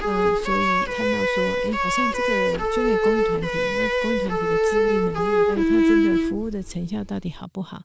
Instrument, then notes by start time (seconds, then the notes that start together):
viola
0.00 G#4
0.44 C#5
0.86 B4
1.72 C#5
2.13 B4
2.58 A4
3.42 B4
4.29 A4
5.14 G#4
5.56 E4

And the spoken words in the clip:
那所以看到说，哎，好像这个捐给公益团体，那公益团体的自律能力，还有他真的服务的成效到底好不好？